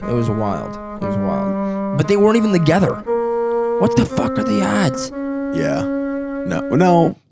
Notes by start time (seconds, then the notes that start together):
0.00 G#3
0.99 G3
2.01 G#3
3.05 A#3
4.08 C4
5.09 C#4